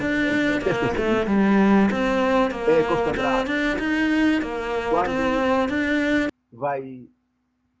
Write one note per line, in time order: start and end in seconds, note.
0.00 0.61 D4
0.61 0.93 A#3
0.97 1.26 A3
1.26 1.89 G3
1.91 2.51 C4
2.51 3.14 A#3
3.16 3.46 C4
3.46 3.78 D4
3.79 4.41 D#4
4.41 5.04 A#3
5.05 5.68 C4
5.69 6.30 D4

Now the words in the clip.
em, em texto ensaístico, é Costa Andrade. Quando vai,